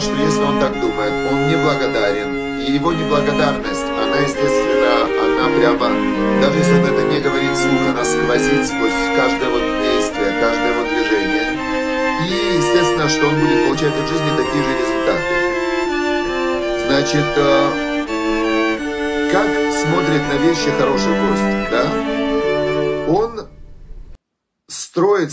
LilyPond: <<
  \new Staff \with { instrumentName = "violin" } { \time 4/4 \tempo 4 = 83 dis''4 f''2. | dis''4 cis''4 c''4 ais'4 | c''2 f''4 g''4 | f''4 dis''4 f''4 g''4 |
a''4 ais''4 g''8 a''8 ais''4~ | ais''4 a''2 g''4~ | g''4 a''8 g''8 fis''2~ | fis''4 e''4. d''4. | }
  \new Staff \with { instrumentName = "violin" } { \time 4/4 gis'1~ | gis'4. g'8 gis'4 g'8 f'8 | dis'4 gis'8 fis'8 f'4 fis'8 gis'8 | ais'4. gis'8 ais'2 |
c''4 d''4 ais'4 dis''4 | c''2 d''2~ | d''4 cis''4 a'2 | b'2 a'2 | }
  \new Staff \with { instrumentName = "viola" } { \time 4/4 c'4 cis'2. | c'4 cis'4 dis'4. cis'8 | c'8 ais8 gis4 cis'8 c'8 ais8 c'8 | cis'4 dis'4 ais4 dis'4~ |
dis'4 f'4 dis'8 f'8 g'4~ | g'4 f'2. | e'8 d'8 e'4 d'2~ | d'2 cis'4 fis'4 | }
  \new Staff \with { instrumentName = "cello" } { \time 4/4 gis4 cis2. | gis4 ais4 c'8 cis'8 dis'8 dis8 | gis8 g8 f8 dis8 cis4 dis4 | ais4 c'4 d'4 dis'4 |
c'4 ais4 dis'4 dis4 | e'4 f'8 e'8 d'8 c'8 ais4~ | ais4 a4 d'4. cis'8 | b8 a8 g4 a4 d4 | }
>>